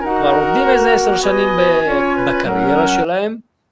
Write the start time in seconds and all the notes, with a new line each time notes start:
0.00 D#4 F#4 A#4 F#5
0.64 A#3
1.21 B3 D#5 G#5
1.85 C#4 F4 C#5
2.16 B4
2.44 F#3 C#4 A#4 F#5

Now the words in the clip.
כבר עובדים איזה עשר שנים בקריירה שלהם,